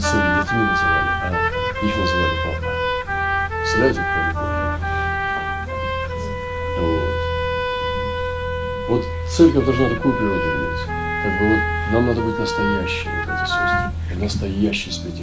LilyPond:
\new Staff \with { instrumentName = "oboe" } { \time 4/4 \tempo 4 = 138 d'4 g'2 a'8 b'8 | c''2 b'4 g'4 | a'4 g'4 d'4 g'4~ | g'4 c''4 b'2~ |
b'1~ | b'2 cis''4 b'4~ | b'4 gis'2. | ais'2 gis'8 fis'8 f'4 | }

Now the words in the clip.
сын детьми называли, а их называли папа. Представляете, какая любовь? Вот. Вот церковь должна такую природу иметь. Как бы вот нам надо быть настоящими, братья и сестры. Настоящие святи